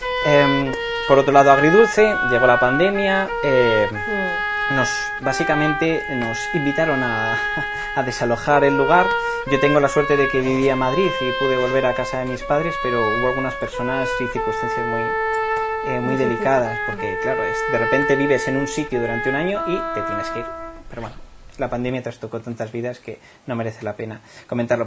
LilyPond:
\new Staff \with { instrumentName = "oboe" } { \time 4/4 \tempo 4 = 92 b'4 ais'4 gis'4 fis'4~ | fis'8 gis'8 ais'4 gis'2 | g'4 gis'2.~ | gis'4 ais'4. c''8 cis''4 |
c''2. cis''4~ | cis''4 b'4 a'2~ | a'4. gis'8 a'2~ | a'4 gis'4 e'2 | }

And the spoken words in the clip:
Em, por otro lado, agridulce, llegó la pandemia. eh, Mm. nos básicamente nos invitaron a, a desalojar el lugar. Yo tengo la suerte de que vivía en Madrid y pude volver a casa de mis padres, pero hubo algunas personas y circunstancias muy eh, muy delicadas, porque claro, es, de repente vives en un sitio durante un año y te tienes que ir. Pero bueno, la pandemia trastocó tantas vidas que no merece la pena comentarlo.